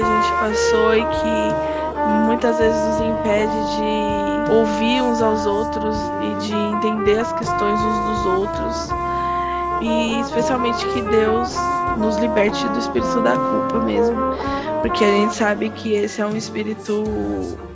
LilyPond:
\new Staff \with { instrumentName = "trombone" } { \time 4/4 \tempo 4 = 125 f'4 ais'4 dis'2 | d'4 dis'2 d'4~ | d'1~ | d'4. e'8 f'8 g'8 e'8 f'8~ |
f'4. e'4 f'4.~ | f'8 dis'8 cis'8 dis'8 f'8 g'8 gis'8 fis'8 | f'4 dis'4 cis'4 c'4~ | c'4 ais8 c'8 cis'8 dis'8 f'4 | }